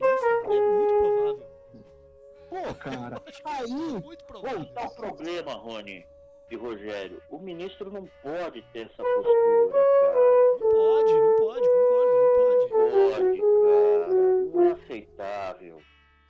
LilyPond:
\new Staff \with { instrumentName = "horn" } { \time 4/4 \tempo 4 = 130 c''8 ais'8 gis'2 cis''4~ | cis''1~ | cis''1~ | cis''1~ |
cis''2.~ cis''8 b'8 | ais'4 cis''4 b'4 a'4~ | a'4 b'2~ b'8 a'8 | g'8 fis'8 gis'4. fis'4 f'8 | }